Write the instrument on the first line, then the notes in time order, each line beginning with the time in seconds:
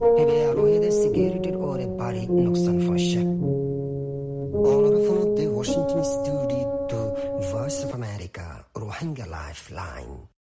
tuba
0.01 A#3
0.56 G#3
1.15 F#3
2.27 F3
3.40 C#3
4.53 G#3
5.67 C#4